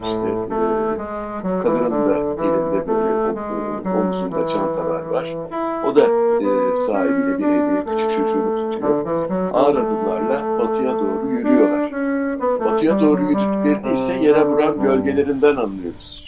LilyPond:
\new Staff \with { instrumentName = "bassoon" } { \time 4/4 \tempo 4 = 126 a,4 a4 gis4 fis8 e8 | d4 e4 a4 gis4 | fis4 e2~ e8 e'8~ | e'8 ais4 b4 cis'4 d'8~ |
d'8 a2 d8 e8 fis8 | d8 a2.~ a8 | d'4 cis'4 b8 a8 g8 fis8 | g4 c4 d4 g,4 | }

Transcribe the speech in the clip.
İşte e, kadının da elinde böyle e, omuzunda çantalar var. O da e, sağ bir eliyle küçük çocuğunu tutuyor. Ağır adımlarla batıya doğru yürüyorlar. Batıya doğru yürüdüklerini ise yere vuran gölgelerinden anlıyoruz.